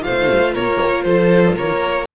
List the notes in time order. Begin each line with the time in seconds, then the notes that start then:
0.00 A3 F4 C5 F5
0.53 A#3 A#4 C#5
1.02 F3 A4 C5
1.56 A#3 A#4 C#5